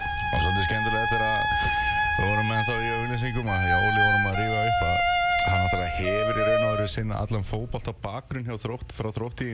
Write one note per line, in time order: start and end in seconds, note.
0.00 3.43 G#5
3.46 4.32 G5
4.33 6.03 F5
6.03 6.88 D#5